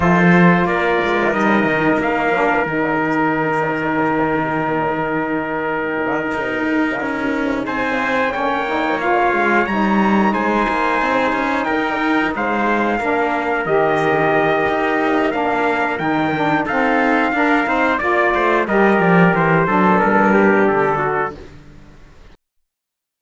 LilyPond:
<<
  \new Staff \with { instrumentName = "trumpet" } { \time 4/4 \tempo 4 = 90 c''4 d''4 dis''4 f''4 | g''1~ | g''2.~ g''8 gis''8~ | gis''8 g''4 f''4 ais''4 gis''8~ |
gis''4. g''4 f''4.~ | f''8 dis''2~ dis''8 f''4 | g''4 f''2 d''4 | dis''8 d''8 c''4 ais'4 a'4 | }
  \new Staff \with { instrumentName = "trumpet" } { \time 4/4 a'4 ais'2.~ | ais'1~ | ais'2.~ ais'8 c''8~ | c''8 cis''2. c''8~ |
c''4. ais'4 c''4 ais'8~ | ais'1~ | ais'4 a'4 ais'8 c''8 d''8 c''8 | ais'4. a'4 g'4 fis'8 | }
  \new Staff \with { instrumentName = "saxophone" } { \time 4/4 f'2 dis'4. d'8 | dis'1~ | dis'1~ | dis'8 cis'8 dis'8 f'4 dis'4.~ |
dis'2.~ dis'8 d'8~ | d'8 g'2~ g'8 d'4 | dis'8 d'8 c'4 d'8 dis'8 f'4 | g'4. d'2~ d'8 | }
  \new Staff \with { instrumentName = "cello" } { \time 4/4 f4 ais8 gis8 g8 dis8 ais4 | dis1~ | dis4. dis'4 cis'4 c'8~ | c'8 ais4. gis8 g4 gis8 |
ais8 c'8 cis'8 dis'4 gis4 ais8~ | ais8 dis4. dis'4 ais4 | dis4 dis'4 d'8 c'8 ais8 a8 | g8 f8 e8 fis8 g4 d4 | }
>>